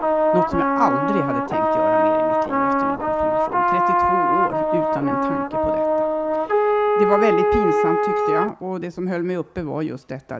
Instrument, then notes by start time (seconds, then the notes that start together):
trombone
0.00 D#4
0.50 C#4
1.51 D#4
2.48 C#4
3.00 D#4
3.52 F4
4.50 D#4
5.01 C#4
5.50 D#4
6.49 G#4